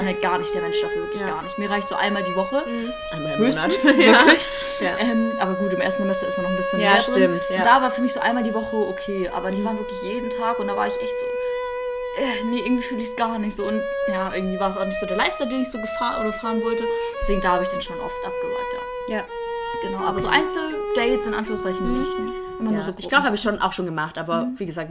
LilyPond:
\new Staff \with { instrumentName = "violin" } { \time 4/4 \tempo 4 = 84 gis'2 cis''2 | dis''4 c''4 cis''2~ | cis''1~ | cis''4 b'2.~ |
b'2. cis''4 | dis''2 e''4 ais'4 | cis''4 b'2 ais'4 | fis'4 gis'4 fis'2 | }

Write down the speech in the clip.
bin halt gar nicht der Mensch dafür, wirklich Ja. gar nicht. Mir reicht so einmal die Woche. Einmal im Monat. wirklich. Ja. Ähm, aber gut, im ersten Semester ist man noch ein bisschen Ja, mehr drin. stimmt, ja. Mhm. Und da war für mich so einmal die Woche okay, aber die waren wirklich jeden Tag und da war ich echt so, äh, nee, irgendwie fühle ich es gar nicht so. Und ja, irgendwie war es auch nicht so der Lifestyle, den ich so gefahren oder fahren wollte. Deswegen da habe ich dann schon oft abgesagt, ja. Ja. Genau, aber so Einzeldates in Anführungszeichen nicht. Ne? Immer Ja, nur so ich glaube, habe ich schon auch schon gemacht, aber wie gesagt,